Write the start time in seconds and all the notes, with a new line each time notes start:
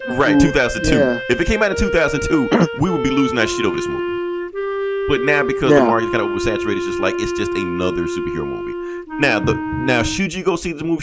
0.00 C5
1.67 A#4
2.85 A4
3.37 F4
4.52 G4
5.64 F4
9.06 D#4